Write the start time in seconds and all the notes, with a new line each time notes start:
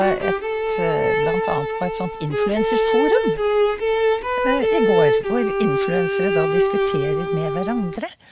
0.00 F#4
0.21 G4
0.41 A4
2.30 G#4
2.54 A4
3.37 G#4
3.79 A4
4.22 B4
4.60 A4
5.23 G4